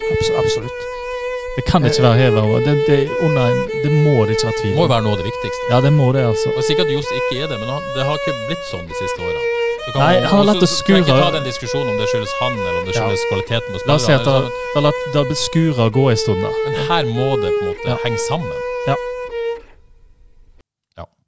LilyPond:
\new Staff \with { instrumentName = "violin" } { \time 4/4 \tempo 4 = 98 a'4 b'2 a'8 gis'8 | a'4 b'4 a'2 | b'2 a'4. b'8 | cis''2~ cis''8 b'8 ais'4 |
dis''4 cis''2 b'4 | cis''8 b'8 ais'4 b'2~ | b'2 a'2 | gis'4 ais'4 b'4. ais'8 | }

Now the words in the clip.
Abs absolutt. Det kan ikke være hevet over. Det, det, det må det ikke være tvil Det må jo være noe av det viktigste. Ja, det må det, altså. Og Sikkert Johs ikke er det, men det har ikke blitt sånn de siste årene. Nei, han har latt det skure- ikke ta den diskusjonen om det skyldes han, eller om det Ja. skyldes kvaliteten på La oss si at det, har- det, har latt- det har blitt skura og gå en stund, da. Men her må det på en måte Ja. henge sammen. Ja. Ja.